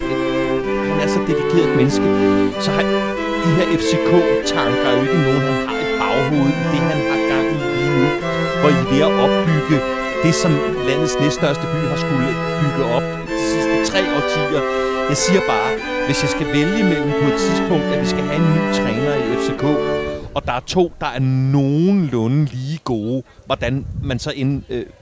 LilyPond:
<<
  \new Staff \with { instrumentName = "violin" } { \time 4/4 \tempo 4 = 95 c''4 b'4 a'4 g'4 | d''4 e''4 c''4 d''4 | e''4 f''4 g''2 | f''4 e''4 d''4 e''4~ |
e''4 dis''4 e''2~ | e''4 a''4 g''4 e''4 | fis''4 g''4 fis''4 e''4 | d''8 e''2~ e''8 d''4 | }
  \new Staff \with { instrumentName = "violin" } { \time 4/4 g'2 fis'4 d'4 | b'2 a'4 g'4~ | g'4 a'8 b'8 c''2~ | c''8 b'8 c''4 b'4 c''4~ |
c''4 b'2.~ | b'4 c''4 d''4 c''4~ | c''4 b'4 a'2~ | a'4 b'4 a'8 g'8 fis'4 | }
  \new Staff \with { instrumentName = "viola" } { \time 4/4 e'4 d'4. c'8 b4 | g'4 e'2 d'4 | c'2~ c'8 d'8 e'4 | f'4 g'2. |
fis'2 gis'2~ | gis'4 e'4 d'8 g'4. | a'4 d'2 cis'4 | d'2 cis'4 a4 | }
  \new Staff \with { instrumentName = "cello" } { \time 4/4 c4 g4 d4 g,4 | g4 gis4 a4 b4 | c'4 a4 e4 a4 | d4 e8 f8 g4 c'4 |
a4 b4 e2~ | e4 a4 b4 c'4 | b8 a8 b8 cis'8 d'4 a8 g8 | fis4 g4 a4 d4 | }
>>